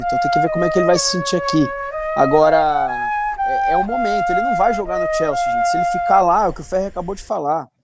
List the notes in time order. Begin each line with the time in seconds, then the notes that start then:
0.00 F5
0.46 D#5
0.95 C#5
1.91 D#5
2.40 F5
2.65 F#5
2.87 G#5
3.37 G5
3.87 F5
4.85 D#5
5.30 F5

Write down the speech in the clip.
Então tem que ver como é que ele vai se sentir aqui. Agora, é, é o momento. Ele não vai jogar no Chelsea, gente. Se ele ficar lá, é o que o Ferre acabou de falar.